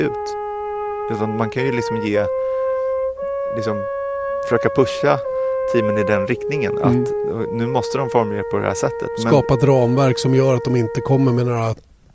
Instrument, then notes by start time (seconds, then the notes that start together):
horn
0.00 G#4
1.56 A#4
2.12 C5
3.16 C#5
5.23 C5
6.29 G#4
7.35 A#4